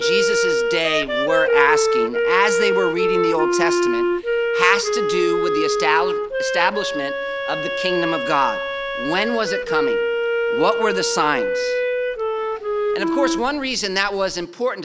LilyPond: \new Staff \with { instrumentName = "clarinet" } { \time 4/4 \tempo 4 = 143 ais'2 dis''8 d''8 c''8 ais'8 | a'4 ais'2 a'4 | f'2 ais'4. gis'8~ | gis'2. c''4 |
cis''1~ | cis''2~ cis''8 b'8 ais'4~ | ais'2. b'4~ | b'4 a'4 gis'4 e'4 | }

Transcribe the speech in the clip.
Jesus' day were asking as they were reading the Old Testament has to do with the establishment of the kingdom of God. When was it coming? What were the signs? And of course, one reason that was important